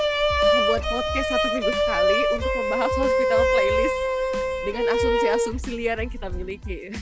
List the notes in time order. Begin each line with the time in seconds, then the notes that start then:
0.00 D5
0.83 D#5
1.60 D5
2.40 C5
4.73 A#4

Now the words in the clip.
membuat podcast satu minggu sekali untuk membahas hospital playlist dengan asumsi-asumsi liar yang kita miliki.